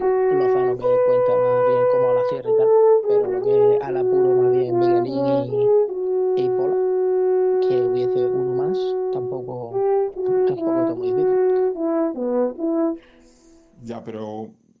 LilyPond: \new Staff \with { instrumentName = "horn" } { \time 4/4 \tempo 4 = 148 fis'2 b'2~ | b'2 a'4. gis'8 | fis'8 gis'4 fis'2 f'8~ | f'8 cis'4 gis'4 fis'4.~ |
fis'1~ | fis'1 | g'4 fis'4 e'4 fis'4~ | fis'4 e'4 b4 e'4 | }